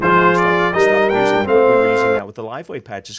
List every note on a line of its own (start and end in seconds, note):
0.00 0.73 F3
0.00 0.73 F4
0.00 0.73 G#4
0.00 0.37 C5
0.37 0.73 D5
0.73 1.46 G3
0.73 1.10 D#4
0.73 1.47 A#4
0.73 1.09 D#5
1.09 1.45 D4
1.09 1.46 G5
1.45 2.19 A3
1.45 2.19 C4
1.45 2.19 F5
1.51 2.19 C5